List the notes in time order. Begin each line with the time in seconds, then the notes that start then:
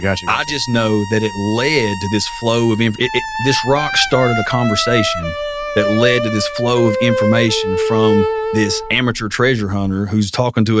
0.00 A#5
3.01 A5
3.75 G5
4.10 F5
4.48 E5
5.22 D5
6.74 C5
7.47 A4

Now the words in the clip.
Gotcha. I just know that it led to this flow of inf- it, it, this rock started a conversation that led to this flow of information from this amateur treasure hunter who's talking to